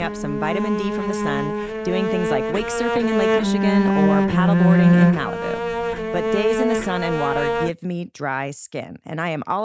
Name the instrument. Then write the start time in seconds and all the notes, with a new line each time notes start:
cello
0.00 G#3
1.68 A3
2.58 A#3
3.01 A3
3.42 G3
4.31 F3
5.14 A#3
5.96 A3
6.83 A#3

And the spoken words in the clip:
up some vitamin D from the sun, doing things like wake surfing in Lake Michigan or paddleboarding in Malibu. But days in the sun and water give me dry skin, and I am all